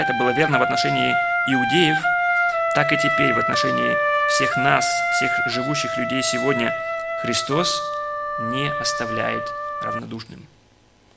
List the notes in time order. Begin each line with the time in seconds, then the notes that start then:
0.00 G5
0.51 F5
1.50 G5
2.02 F5
2.52 E5
3.52 D5
4.51 F5
5.51 E5
7.50 D5